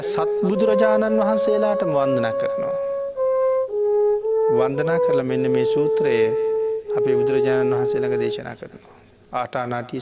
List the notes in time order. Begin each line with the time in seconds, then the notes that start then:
0.00 G#4
0.53 C5
1.05 C#5
3.16 C5
3.68 G#4
4.20 A4
4.73 B4
5.27 A4
6.85 G#4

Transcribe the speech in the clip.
සත් බුදුරජාණන් වහන්සේලාට වන්දනා කරනවා. වන්දනා කරල මෙන්න මේ සූත්‍රයේ අපේ බුදුරජාණන් වහන්සේළඟ දේශනා කරනවා. ආටානාටී